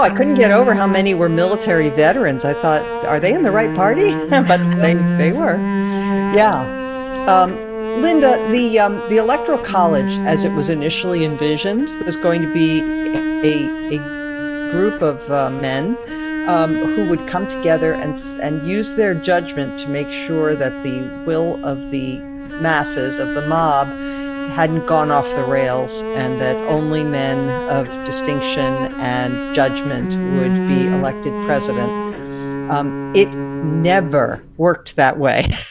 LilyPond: \new Staff \with { instrumentName = "cello" } { \time 4/4 \tempo 4 = 56 g4 a4 ais4 dis4 | f4 g4 c'4 a4 | ais4 g4 ais4 dis'4~ | dis'4 d'4 ais4 dis'4 |
c'4 cis'2.~ | cis'4 d'4 cis'4 b4 | a4 b4 c'4 cis'4 | fis4 gis4 cis2 | }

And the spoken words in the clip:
I couldn't get over how many were military veterans. I thought, are they in the right party? but they they were. Exactly. Yeah. Um, Linda, the um, the electoral college, as it was initially envisioned, was going to be a a group of uh, men um, who would come together and and use their judgment to make sure that the will of the masses of the mob hadn't gone off the rails and that only men of distinction and judgment would be elected president. Um, it never worked that way.